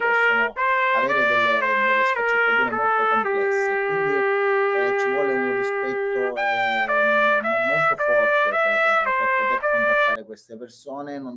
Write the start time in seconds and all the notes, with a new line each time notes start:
0.00 A#4
0.56 C5
1.08 D5
1.61 C5
2.15 A#4
2.71 A4
3.24 G4
6.35 G5
6.88 D5
7.43 E5
7.98 D5
8.51 E5
9.05 C5
9.62 D5